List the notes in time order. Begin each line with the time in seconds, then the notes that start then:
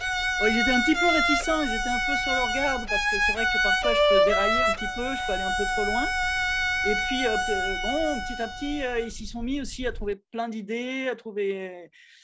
0.00 F#5
0.94 F5
1.42 F#5
2.87 G#5
3.36 F#5
3.83 D5
4.29 E5
4.77 F#5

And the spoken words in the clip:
bon, ils étaient un petit peu réticents, ils étaient un peu sur leur garde, parce que c'est vrai que parfois je peux dérailler un petit peu, je peux aller un peu trop loin. Et puis, euh, peut- bon, petit à petit, euh, ils s'y sont mis aussi à trouver plein d'idées, à trouver